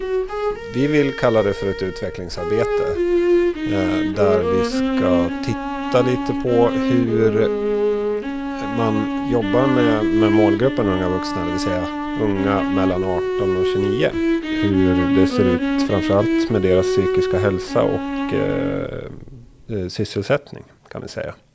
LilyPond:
\new Staff \with { instrumentName = "viola" } { \time 4/4 \tempo 4 = 102 fis'8 gis'8 ais'2. | gis'4 f'4 dis'4 gis8 ais8 | c'4 cis'2 c'4 | gis2 cis'2 |
d'4 e'4 d'2~ | d'4 cis'4 fis'2 | e'8 dis'8 cis'4 b8 cis'8 dis'8 e'8 | fis'2 cis'2 | }